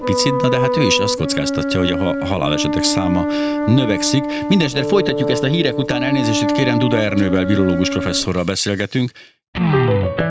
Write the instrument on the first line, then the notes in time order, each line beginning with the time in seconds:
bassoon
0.00 B3
1.17 C#4
2.40 D4
4.71 D3
5.87 D4
7.04 C#4